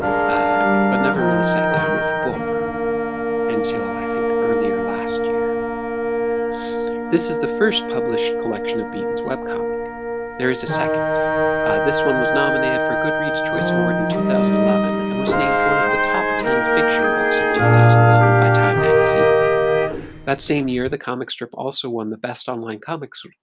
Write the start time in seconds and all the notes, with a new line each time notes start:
0.00 G#3 D4 A#4 F5
0.61 G3
1.14 F3 D#4 G5
1.74 D#3
2.29 A#3 D4 F5
10.67 D#3 D#4 G5
13.58 F3
14.12 G3 D#5
15.29 G#3 C5 F5
15.86 G5
16.12 G#5
16.42 A#3 A#4 G5
17.02 G#4
17.58 A#2 D4 F5
18.20 G4
18.75 D#3 A#3 D#5